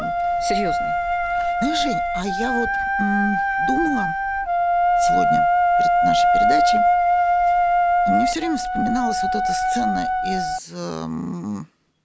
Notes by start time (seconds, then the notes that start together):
0.00 F5
2.24 G5
4.45 F5
8.38 F#5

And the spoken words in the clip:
серьезный. Знаешь, Жень, а я вот м, думала сегодня перед нашей передачей, мне все время вспоминалась вот эта сцена из э,